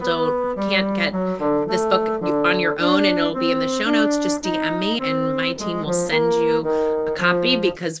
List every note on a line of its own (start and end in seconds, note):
0.00 0.55 B3
0.55 1.11 G3
1.12 1.39 F#3
1.39 1.66 D3
1.67 2.19 A3
2.19 2.75 D3
2.79 3.33 D4
3.33 3.85 C4
3.85 4.40 D4
4.43 4.98 D#4
4.98 5.54 C4
5.59 5.85 G#3
5.85 6.10 F3
6.10 6.62 A#3
6.62 7.18 D#3
7.18 7.74 F3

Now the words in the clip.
don't can't get this book on your own and it'll be in the show notes. Just dm me and my team will send you a copy because